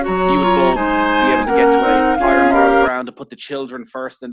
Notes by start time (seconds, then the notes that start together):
0.00 F#4 C#5 A#5
0.07 F#3
0.40 F4
0.74 G#3 D#4 C5 G#5
1.45 A#3 C#4 A#4 F#5
1.80 C4 D#4
2.15 C#4 F4 G#4 F5
2.52 G4 A#4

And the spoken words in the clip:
you would both be able to get to a higher moral ground to put the children first and